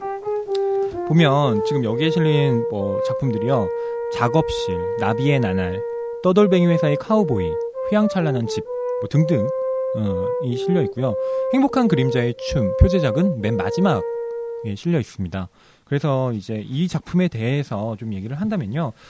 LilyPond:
\new Staff \with { instrumentName = "horn" } { \time 4/4 \tempo 4 = 130 g'8 gis'8 g'4 f'8 g'8 a'4 | ais'2 c''4 ais'4~ | ais'1~ | ais'4.~ ais'16 c''4. ais'8.~ |
ais'8. c''8 d''8 g'8 a'8 b'4 c''16~ | c''4.~ c''16 b'4 g'4 c''16~ | c''4~ c''16 ais'4. c''4~ c''16~ | c''4 ais'2. | }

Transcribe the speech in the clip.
보면 지금 여기에 실린 뭐 작품들이요. 작업실, 나비의 나날, 떠돌뱅이 회사의 카우보이, 휘황찬란한 집, 뭐 등등 어, 이 실려 있고요. 행복한 그림자의 춤 표제작은 맨 마지막에 실려 있습니다. 그래서 이제 이 작품에 대해서 좀 얘기를 한다면요.